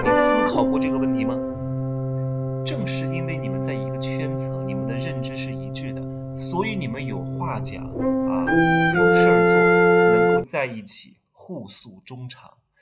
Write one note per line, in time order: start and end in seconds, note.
0.00 0.53 B3
0.00 0.52 D4
0.00 8.93 G4
0.00 0.51 D5
0.51 10.44 C4
0.51 1.53 C4
0.51 8.45 E5
1.53 7.98 C3
7.98 8.47 C4
8.46 8.91 E3
8.46 8.94 G5
8.91 10.40 F3
8.91 10.44 A4
8.91 10.43 F5